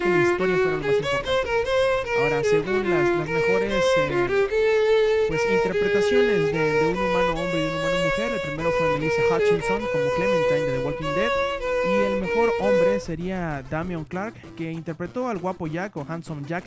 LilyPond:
\new Staff \with { instrumentName = "violin" } { \time 4/4 \tempo 4 = 147 f'4 fis'4 gis'8 cis''8 c''8 ais'8 | c''4 ais'4 gis'8 fis'8 f'4 | ais'4 c''4 f'8 g'8 a'4~ | a'4 ais'4 gis'2 |
ais'4 b'4 cis''2~ | cis''4 b'4 ais'4 gis'8 ais'8 | b'2. cis''4~ | cis''8 b'4. ais'4 b'4 | }